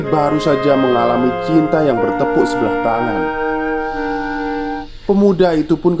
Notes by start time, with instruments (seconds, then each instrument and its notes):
0.00 bassoon G#3, clarinet G#4, oboe C5, flute D#5
0.97 bassoon F3, flute F5
1.94 bassoon A#3, clarinet D4, oboe A#4
2.93 bassoon D#3, clarinet D#4, flute G5
3.91 clarinet D4